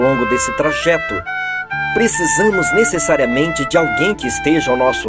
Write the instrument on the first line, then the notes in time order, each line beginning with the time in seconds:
trumpet
0.00 C5
0.61 D5
0.81 E5
1.25 F#5
1.69 G5
2.12 A5
2.51 F5
2.94 E5
3.73 F5
4.21 G5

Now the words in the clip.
longo desse trajeto. Precisamos necessariamente de alguém que esteja ao nosso